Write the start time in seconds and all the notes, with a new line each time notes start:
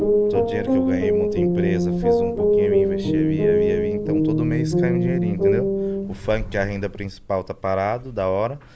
0.00 G#3
0.34 A#3
0.66 C4
1.00 G#3
1.35 F3
2.02 A#3
2.37 G#3
2.70 G3
3.04 D#3
3.37 G#3
4.04 D#3
4.71 F3
5.39 G3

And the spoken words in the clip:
todo dinheiro que eu ganhei, montei empresa, fiz um pouquinho, investi ali, ali, ali. Então todo mês cai um dinheirinho, entendeu? O funk, que é a renda principal, tá parado, da hora.